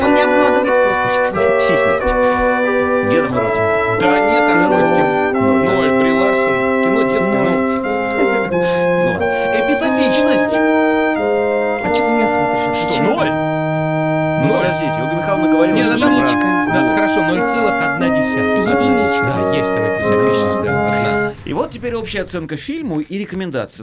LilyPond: <<
  \new Staff \with { instrumentName = "trumpet" } { \time 4/4 \tempo 4 = 90 b'4 d''4 e''4 d''4~ | d''4 e''4 f''4 g''4 | e''2.~ e''8. f''16~ | f''8. gis''4 g''4 gis''4 g''16~ |
g''8. f''2. g''16~ | g''1 | gis''4 g''4 f''4 dis''4 | f''4 dis''2 f''4 | }
  \new Staff \with { instrumentName = "horn" } { \time 4/4 fis'4 b'4 cis''4 b'4~ | b'4 a'2 g'4~ | g'2.~ g'8. gis'16~ | gis'16 ais'8 c''4 cis''4 c''4 ais'16~ |
ais'8. c''4 ais'2~ ais'16~ | ais'1~ | ais'2.~ ais'8 gis'8~ | gis'4 ais'4 gis'2 | }
  \new Staff \with { instrumentName = "trombone" } { \time 4/4 d'4 fis'4 g'4 fis'4 | g'4 e'4 d'2 | c'1~ | c'8. f'2 dis'4~ dis'16~ |
dis'4.~ dis'16 d'2 dis'16~ | dis'1 | f'4 dis'4 cis'4 dis'4 | cis'2 c'4 gis4 | }
  \new Staff \with { instrumentName = "tuba" } { \time 4/4 b2 ais4 b4~ | b4 cis'4 d'4 b4 | c'2.~ c'8. gis16~ | gis16 g8 f4 ais4 c'8 d'8 dis'16~ |
dis'8. gis4 ais2 dis16~ | dis2. dis'4 | d'4 dis'4 ais4 c'4 | cis'4 fis4 gis4 cis4 | }
>>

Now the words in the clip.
он не обгладывает косточки. Сисьность. Где там эротика? Да нет, там эротики. Ноль. Ноль, да? Ноль. Бри Ларсон, кино детское, Ноль. ну, Ну ладно. Эписофичность. А что ты меня смотришь? что, ноль? Ну Ноль. подождите, Ольга Михайловна говорила, Нет, что ну там- про-. Да, Вот. Хорошо, 0,1. Единичка. Да, есть там эписофичность, Ну, да, одна. И вот теперь общая оценка фильму и рекомендации.